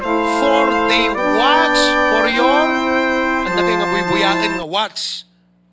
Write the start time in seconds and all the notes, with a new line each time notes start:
0.00 A3 E4 C5 F5
1.14 B3 D4 D5 G5
2.31 C4 E4 C5
3.46 F3 F4 A5
4.03 E4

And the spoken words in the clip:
for they watch for your, handa kayo nga buybuyain nga watch.